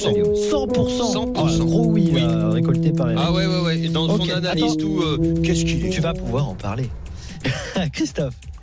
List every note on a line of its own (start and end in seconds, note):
0.00 0.67 G#3
0.68 1.35 B3
1.35 4.50 E3
4.50 5.15 D#3
5.15 5.81 E3
5.81 6.48 F#3